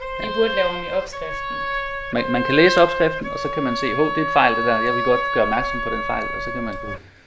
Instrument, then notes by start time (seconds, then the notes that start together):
oboe
0.00 C5
1.12 C#5
2.16 C5
3.23 C#5